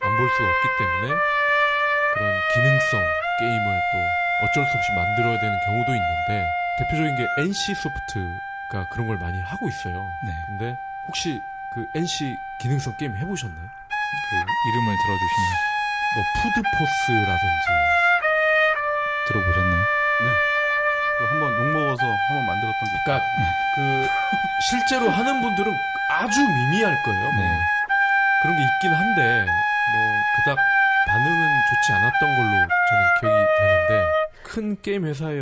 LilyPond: \new Staff \with { instrumentName = "trumpet" } { \time 4/4 \tempo 4 = 56 c''4 d''4 dis''4 f''4~ | f''2. g''4~ | g''1~ | g''4 gis''8 ais''4 gis''4 g''8~ |
g''8 f''8 dis''8 d''2~ d''8~ | d''8 g''2.~ g''8~ | g''8 gis''4. g''4. gis''8~ | gis''8 g''8 gis''4 g''8 f''8 dis''4 | }